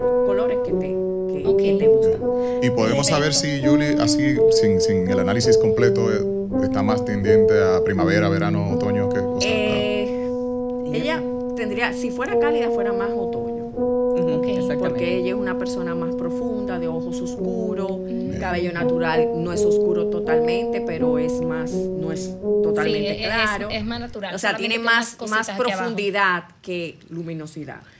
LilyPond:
\new Staff \with { instrumentName = "tuba" } { \time 4/4 \tempo 4 = 83 b4 fis4 g8 a8 b4 | cis'4 d'4 a4 b8 a8 | g4 c'8 b8 a4 e4 | b1~ |
b4 ais2 b4~ | b1 | fis2 b8 ais8 gis4 | ais4 b4 fis4 gis4 | }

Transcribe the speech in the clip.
colores que te, que, te gustan. Y podemos Perfecto. saber si Julie, así, sin, sin el análisis completo, eh, está más tendiente a primavera, verano, otoño, que o sea, Eh, ella tendría, si fuera cálida, fuera más otoño. Porque ella es una persona más profunda, de ojos oscuros, cabello natural no es oscuro totalmente, pero es más, no es totalmente Sí, es- claro. es más natural, O sea, tiene más, más profundidad que luminosidad.